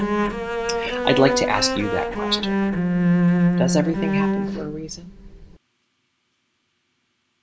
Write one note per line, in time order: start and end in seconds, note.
0.00 0.30 G#3
0.30 0.89 A#3
0.89 1.50 B3
1.53 1.80 C4
1.80 2.10 A#3
2.14 2.42 G#3
2.42 2.72 G3
2.75 3.93 F3
3.93 4.53 G3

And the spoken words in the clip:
I'd like to ask you that question Does everything happen for a reason?